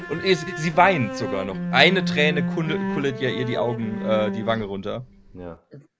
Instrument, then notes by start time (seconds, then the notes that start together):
cello
0.00 F4
0.72 C4
1.51 F3
2.64 G3
3.02 A3
3.81 G3